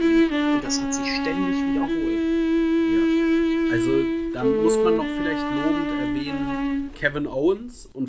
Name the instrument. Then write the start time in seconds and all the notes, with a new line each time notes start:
viola
0.00 E4
0.29 D4
0.64 C#4
1.88 E4
4.40 A3
5.00 D4
6.25 C#4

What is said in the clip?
ihm. Und das hat sich ständig wiederholt. Ja, also da muss man noch vielleicht lobend erwähnen, Kevin Owens und